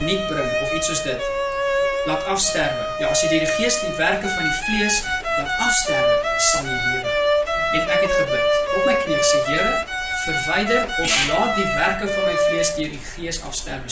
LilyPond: \new Staff \with { instrumentName = "violin" } { \time 4/4 \tempo 4 = 149 dis''2. cis''4~ | cis''2 dis''2~ | dis''2~ dis''8 fis''4 gis''8~ | gis''8 fis''8 e''8 fis''4 d''4 e''8~ |
e''8 fis''4 d''4 e''4 d''8 | cis''8 d''4 cis''4 d''4 e''8~ | e''8 fis''2 e''8 fis''8 e''16 g''16 | e''2 d''2 | }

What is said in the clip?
niet bring of iets soos dit, laat afsterwe. Ja, as jy deur die Gees die werke van die vlees laat afsterwe, sal jy lewe. En ek het gebid op my knie sê Here, verwyder of laat die werke van my vlees deur die Gees afsterwe.